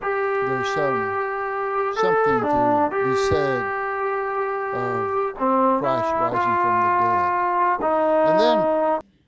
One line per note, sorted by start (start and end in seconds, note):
0.02 1.96 G4
1.96 2.43 A4
2.43 2.91 D4
2.91 5.35 G4
5.39 5.83 C4
5.83 6.31 E4
6.33 7.79 F4
7.81 9.01 D#4